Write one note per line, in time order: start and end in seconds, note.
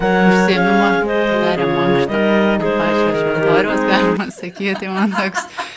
0.00 0.52 F#3
0.00 0.52 A#4
0.00 1.06 C#5
0.00 0.51 F#5
0.52 1.01 C#4
0.52 1.30 G#4
0.52 1.06 F5
1.01 1.53 G#3
1.01 1.54 C5
1.01 1.57 D#5
1.31 1.56 F#4
1.54 2.08 C#3
1.54 2.08 F4
1.54 2.07 G#4
1.54 2.07 C#5
2.07 2.60 G3
2.07 3.64 D#4
2.07 2.58 A#4
2.07 2.59 D#5
2.58 3.13 G#3
2.58 3.37 G#4
2.58 3.12 C5
3.12 3.64 D#3
3.12 3.64 A#4
3.38 3.64 G4
3.64 4.16 G#3
3.64 4.16 C4
3.64 4.17 D#4
3.64 4.17 G#4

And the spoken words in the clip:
užsiemimą, tai darė mankštą ant pačio šventoriaus, galima sakyti, tai man toks